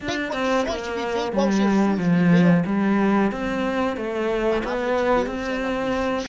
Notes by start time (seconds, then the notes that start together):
0.00 D4
0.33 C4
0.68 A#3
1.32 G3
1.98 F3
2.66 G3
3.31 C4
3.97 A3
4.64 B3
5.26 C4